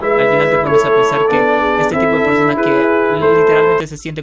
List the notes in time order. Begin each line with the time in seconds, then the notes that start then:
0.00 G#3 E4 B4 E5
0.64 A3 A4 C#5
1.28 B3 D4 D5
1.60 G#4
1.92 C4 E4 A4 E5
2.24 D4
2.54 E4 G#4 B4
3.19 A3 A4 C5